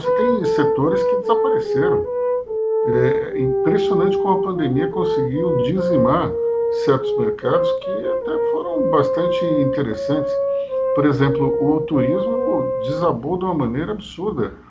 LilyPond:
\new Staff \with { instrumentName = "horn" } { \time 4/4 \tempo 4 = 146 b'4 a'4 b'4 a'4 | gis'4 b'4 a'2 | g'2. f'8 g'8 | a'4 b'4 c''4 ais'4~ |
ais'4 gis'4 c''4 cis''8 c''8 | ais'4 c''2. | cis''2 c''4 ais'4~ | ais'4 c''2. | }